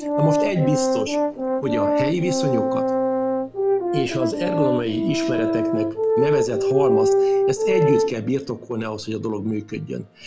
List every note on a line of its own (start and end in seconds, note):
0.00 0.53 D4
0.53 1.06 C4
1.06 1.33 D4
1.36 1.61 C4
1.61 2.15 D4
2.16 3.51 C4
3.54 3.80 G4
3.80 4.07 F4
4.10 4.31 E4
4.31 4.85 D4
4.87 5.95 E4
5.95 6.49 A4
6.49 7.56 G4
7.56 8.10 A4